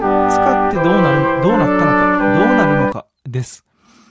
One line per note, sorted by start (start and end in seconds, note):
0.00 0.71 G2
0.00 0.73 B3
0.00 0.73 D4
0.00 0.73 G4
0.71 1.45 E3
0.71 1.47 E4
0.71 1.46 G4
0.71 1.64 C5
1.47 2.20 F#3
1.47 2.92 D4
1.47 2.18 A4
1.64 2.19 D5
2.18 2.92 G3
2.18 2.91 G4
2.18 2.92 B4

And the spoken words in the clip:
使ってどうなる、どうなったのか、どうなるのかです。